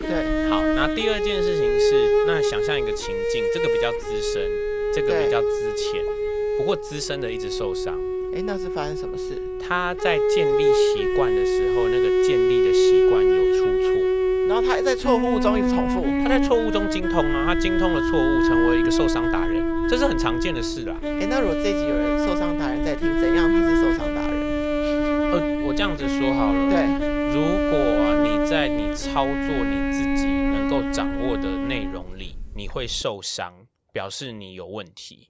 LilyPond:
\new Staff \with { instrumentName = "viola" } { \time 4/4 \tempo 4 = 60 dis'4 gis'2 ais'4 | gis'2. fis'4~ | fis'2 gis'4 fis'4~ | fis'2. b4 |
cis'8 dis'8 e'2.~ | e'4 d'2 e'4 | d'2 cis'4 d'4~ | d'4 cis'2. | }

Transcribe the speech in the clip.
对，好，那第二件事情是，那想象一个情境，这个比较资深，这个比较资浅，不过资深的一直受伤。诶，那是发生什么事？他在建立习惯的时候，那个建立的习惯有出错。然后他在错误中一直重复，他在错误中精通啊，他精通了错误，成为一个受伤达人，这是很常见的事啦。诶，那如果这一集有人受伤达人在听，怎样他是受伤达人？呃，我这样子说好了，对，如果啊你在你操作你自己能够掌握的内容里，你会受伤，表示你有问题。